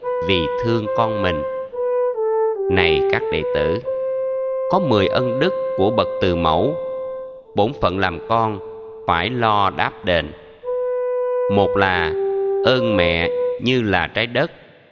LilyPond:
\new Staff \with { instrumentName = "horn" } { \time 4/4 \tempo 4 = 141 b'2 c''2 | b'4 a'4 g'4. a'8 | b'4 c''2.~ | c''1~ |
c''4. a'2~ a'8~ | a'1~ | a'4 b'2. | g'2 c''4 b'4 | }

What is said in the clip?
vì thương con mình. Này các đệ tử, có mười ân đức của bậc từ mẫu, bổn phận làm con phải lo đáp đền. Một là ơn mẹ như là trái đất,